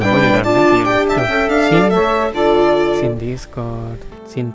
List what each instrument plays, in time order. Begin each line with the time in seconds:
0.00 bassoon G3, viola D4, saxophone B4, violin G5
0.42 bassoon D4, viola F4, saxophone D5, violin A5
0.84 viola G4, violin G5
1.07 saxophone E5, violin A5
1.17 violin G5
1.27 bassoon C#4, viola A4
1.47 bassoon D4, violin F5
1.70 saxophone D5
1.89 bassoon A3, saxophone C#5, violin E5
2.31 bassoon D3, viola F4, saxophone A4, violin D5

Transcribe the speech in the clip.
apoyo realmente, yo lo juro. Sin, sin Discord, sin